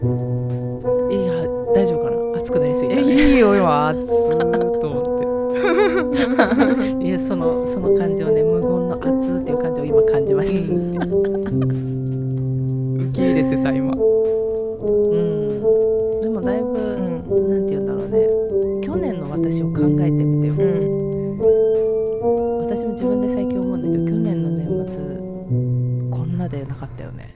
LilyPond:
\new Staff \with { instrumentName = "tuba" } { \time 4/4 \tempo 4 = 73 b,4 b4 ais4 b4~ | b4 ais4 b2 | c'4 b8 g8 a8 b8 c'8 b8 | a8 g8 f8 g8 c2 |
c'4 a4 gis4 a4 | b4 g4 a8 g8 fis8 e8 | d4 g4 a4 ais4 | b4 e4 fis4 b,4 | }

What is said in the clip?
いや大丈夫かな？熱くなりすぎえた、ね、いいよ今。熱ーと思って。いやそのその感じをね無言の熱っていう感じを今感じました。うん。受け入れてた今。うん、でもだいぶ、うん。なんて言うんだろうね去年の私を考えてみてよ。うん。私も自分で最近思うんだけど去年の年末こんなでなかったよね。